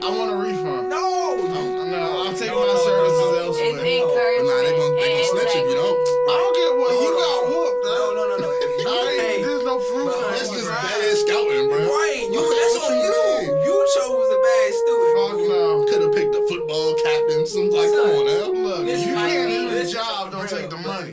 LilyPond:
\new Staff \with { instrumentName = "horn" } { \time 4/4 \tempo 4 = 96 fis'1 | b'4. ais'8 b'2~ | b'1~ | b'1~ |
b'4. gis'2 ais'8~ | ais'8 dis''4 cis''4 c''4 ais'8~ | ais'8 gis'2 ais'4. | gis'4. fis'8 f'2 | }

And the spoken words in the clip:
I want a refund. No. I'm, no, I'm taking No, my no, services no, no. It's elsewhere. encouragement. Nah, they gon- they gon' and snitch if you integrity. don't. I don't care what you got hold on. whooped. No, no, no, no. If you I ain't, pay, there's no proof. But of That's just Right. bad scouting, bro. right, you that's on you you. mean? You chose a bad student. Fuck no. Could have picked a football captain. Some like, Son. come on now. Look, you can't do the job, don't take the money.